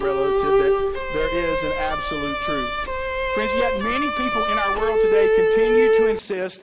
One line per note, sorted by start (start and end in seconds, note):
0.00 0.94 G4
0.94 1.90 C5
1.90 2.85 D5
2.86 3.80 C5
3.80 4.75 D5
4.77 6.19 A4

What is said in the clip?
relative, that there is an absolute truth. Friends, yet many people in our world today continue to insist